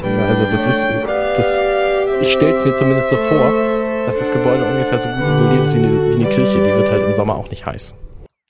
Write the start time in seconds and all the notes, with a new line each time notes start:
0.00 G3 D4 B4 G5
0.51 A3 C#5
1.04 B3 G4 D5 F5
2.06 C4 C5 E5
3.11 A3 A4
4.14 D4 F#5
5.17 D3 G4 B4
5.70 F#4 A4
6.20 G3 G4 B4 D5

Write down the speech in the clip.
also das ist äh, das ich stell's mir zumindest so vor, dass das Gebäude ungefähr so gut isoliert ist wie eine, wie eine Kirche. Die wird halt im Sommer auch nicht heiß.